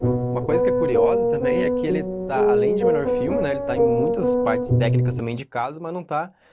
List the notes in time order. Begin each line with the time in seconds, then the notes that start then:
0.02 B2
0.49 B3
0.93 A#3
1.40 B3
1.87 F#3
2.34 G#3
2.80 A#3
3.04 B3
3.28 C#4
3.76 A#3
4.20 B3
4.69 B2